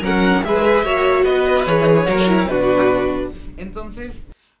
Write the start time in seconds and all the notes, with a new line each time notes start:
0.00 F#3 C#4 A#4 F#5
0.43 G#3 G#4 B4 E5
0.82 A#3 F#4 C#5
1.23 B3 B4 D#5
1.66 E3 G#4 C#5
2.07 F#3 F#4 A#4
2.27 E4
2.46 B2 D4 F#4 B4